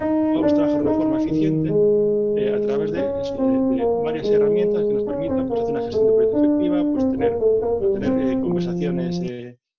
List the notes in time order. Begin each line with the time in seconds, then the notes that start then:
0.00 D#4
0.41 D4
0.86 D#4
1.27 D#3
1.67 G#3
2.95 C#4
3.37 C4
3.78 A#3
4.22 G#3
5.06 C#4
5.28 C4
5.49 A#3
5.92 A3
6.32 D4
6.96 C4
7.19 A#3
7.39 A3
7.61 A#3
7.80 G3
8.04 C4
8.44 F3